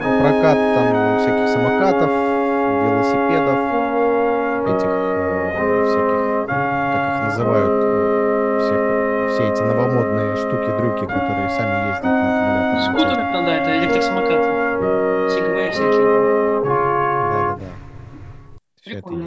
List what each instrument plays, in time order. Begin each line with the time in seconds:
0.00 tuba C4, trombone D#4, horn G#4, trumpet G#5
0.93 trumpet F#5
1.85 trombone C#4, tuba C#4, trumpet F5
3.70 tuba A#3, horn A#4
4.64 tuba F#3, trumpet D#5
5.55 tuba G#3, trombone C4, horn G#4
6.46 tuba C#3, trombone C#4, trumpet F5
7.39 tuba G#3, trombone C4, trumpet D#5
11.08 trombone C#4, tuba C#4, trumpet F5
12.01 tuba C4, trombone D#4, trumpet F#5
12.92 tuba C#4, trombone C#4, trumpet F5
13.85 tuba A#3, horn A#4
14.80 tuba F#3, trumpet D#5
15.73 tuba G#3, trombone C4, horn G#4
16.63 tuba C#3, trombone F4, trumpet C#5